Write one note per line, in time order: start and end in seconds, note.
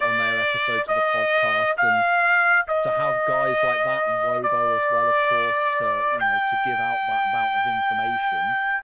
0.00 0.86 D5
0.87 1.75 D#5
1.77 2.65 F5
2.67 4.42 D#5
4.42 6.19 D5
6.20 8.82 G5